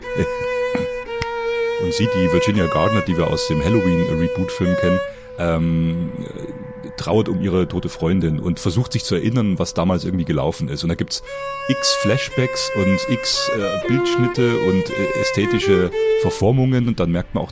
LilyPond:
\new Staff \with { instrumentName = "violin" } { \time 4/4 \tempo 4 = 117 b'2 ais'2 | b'4 cis''4 b'2~ | b'4 cis''4 b'2~ | b'1~ |
b'1~ | b'2 cis''2 | c''2 cis''8 dis''8 f'4 | ais'4 c''4 f'8 g'8 a'4 | }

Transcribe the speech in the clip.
äh, und sie, die Virginia Gardner, die wir aus dem Halloween-Reboot-Film kennen, ähm, trauert um ihre tote Freundin und versucht sich zu erinnern, was damals irgendwie gelaufen ist. Und da gibt's x Flashbacks und x äh, Bildschnitte und äh, ästhetische Verformungen und dann merkt man auch,